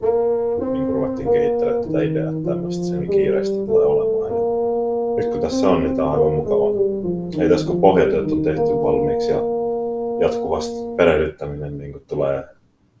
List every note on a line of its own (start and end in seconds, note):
0.01 0.60 A#3
0.60 1.21 C4
1.25 1.85 A#3
1.85 2.44 D#3
2.44 3.05 F3
3.07 3.67 G3
3.67 4.29 A3
4.29 5.50 A#3
5.50 6.12 C4
6.13 6.44 A#3
6.45 6.74 G#3
6.74 7.03 G3
7.03 7.32 F3
7.32 7.63 D#3
7.66 7.94 F3
7.94 8.22 G3
8.22 8.53 D#3
8.55 11.00 A#3